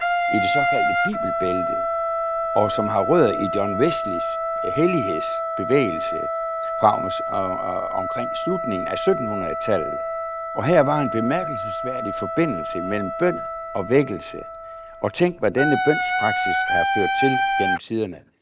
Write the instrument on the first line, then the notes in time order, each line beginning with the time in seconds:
trumpet
0.00 F5
1.12 E5
15.56 F#5
16.67 G5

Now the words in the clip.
i det såkaldte bibelbælte, og som har rødder i John Wesleys eh, hellighedsbevægelse fra omkring slutningen af 1700-tallet. Og her var en bemærkelsesværdig forbindelse mellem bøn og vækkelse. Og tænk, hvad denne bønspraksis har ført til gennem tiderne.